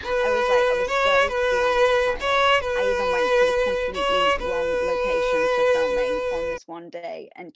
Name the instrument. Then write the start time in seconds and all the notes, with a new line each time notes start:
violin
0.03 B4
0.87 C#5
1.28 B4
2.20 C#5
2.61 B4
3.94 C#5
4.39 B4